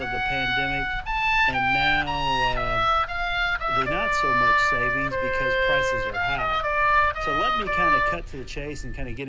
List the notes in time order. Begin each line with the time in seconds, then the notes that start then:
0.00 F#5
1.06 A5
1.53 G5
2.06 A#5
2.56 E5
3.07 F5
3.59 E5
3.85 D5
5.11 C5
6.13 F5
6.38 D#5
6.63 D5
7.14 D#5
7.65 D5